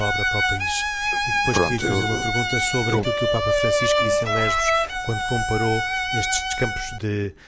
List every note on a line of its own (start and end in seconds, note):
0.00 0.59 F#5
0.59 1.78 G#5
1.78 2.99 F#5
3.03 4.25 D5
4.26 4.86 E5
4.89 6.98 F#5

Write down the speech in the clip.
obra para o país. E depois Pronto, queria fazer eu, uma pergunta sobre eu, aquilo que o Papa Francisco disse em Lesbos, quando comparou estes campos de,